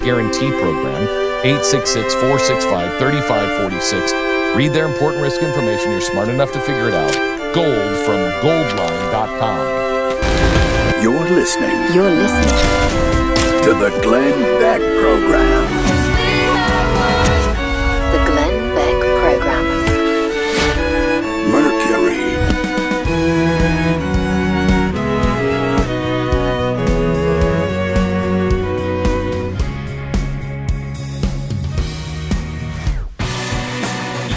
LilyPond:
<<
  \new Staff \with { instrumentName = "violin" } { \time 4/4 \tempo 4 = 65 c''4 d''4 e''4 f''4 | g''4 a''2 g''4 | f''2 e''4 g''4 | a''4 g''8 f''8 e''4 d''4 |
e''4 fis''4 e''4 fis''8 e''8 | d''4 e''4 fis''8 gis''8 a''4 | fis''4 gis''4 fis''4 e''4 | dis''4 cis''2 b'4 | }
  \new Staff \with { instrumentName = "violin" } { \time 4/4 g'2 c''4 d''4 | c''1 | d''2 c''2~ | c''4 d''4 c''4 b'4 |
a'8 g'8 fis'4 b'4 cis''4 | b'4. a'4 b'8 cis''4 | b'2~ b'8 ais'8 gis'4 | fis'4 gis'4 fis'2 | }
  \new Staff \with { instrumentName = "viola" } { \time 4/4 e'4 g'4. a'4. | g'4 f'2 g'4 | a'4 g'2. | f'8 e'8 d'4 e'4 g'8 fis'8 |
e'4 d'2 cis'4 | fis'4 e'4 d'8 e'4. | dis'4 e'8 dis'8 cis'4 b8 cis'8 | dis'8 cis'16 b8. ais16 gis16 ais4 dis'4 | }
  \new Staff \with { instrumentName = "cello" } { \time 4/4 c'4 b4 c'4 d'4 | e'4 f'2 e'4 | d'4 b4 c'4 e'4 | f'4 b4 c'4 b4 |
cis'4 d'4 gis4 ais4 | b4 cis'4 d'4 a4 | b4 e4 fis4 gis8 ais8 | b4 e4 fis4 b,4 | }
>>